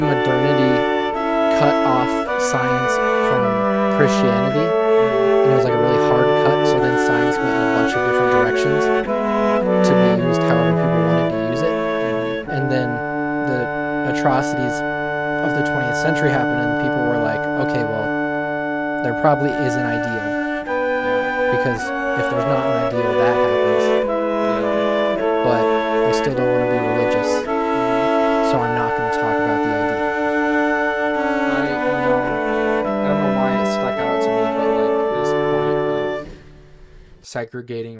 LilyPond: <<
  \new Staff \with { instrumentName = "clarinet" } { \time 4/4 \tempo 4 = 53 d''4 e''4 fis''4 e''4~ | e''4 d''4 fis''2 | e''8 d''8 cis''8 d''8 cis''4 fis''4~ | fis''1~ |
fis''2~ fis''16 g''4 fis''8 e''16~ | e''16 d''4 e''8 d''8 cis''4 b'8.~ | b'16 e''4 fis''2~ fis''8.~ | fis''4 e''4. d''4. | }
  \new Staff \with { instrumentName = "saxophone" } { \time 4/4 a'2 d''2 | cis''4 a'2 d''8 cis''8 | b'8 a'8 gis'4 a'2~ | a'1~ |
a'2~ a'16 b'4 cis''8.~ | cis''16 b'2 a'4 fis'8. | gis'16 a'2.~ a'8. | b'2 a'2 | }
  \new Staff \with { instrumentName = "horn" } { \time 4/4 fis'4 e'4 b'2 | a'8 g'8 fis'4. e'8 fis'4 | b4 e'2 d'4~ | d'1~ |
d'2.~ d'16 cis'8.~ | cis'16 fis'4 e'2 d'8.~ | d'16 e'4 d'2~ d'8.~ | d'2 cis'4 fis'4 | }
  \new Staff \with { instrumentName = "cello" } { \time 4/4 d'4 cis'4 b8 a8 g4 | a4 d4 d'8 cis'8 b8 a8 | gis8 fis8 e4 a4 d4~ | d1~ |
d4~ d16 d'4 b4 ais8.~ | ais16 b8 a8 gis4 a4 b8.~ | b16 cis'4 d'2~ d'16 cis'8 | b8 a8 g4 a4 d4 | }
>>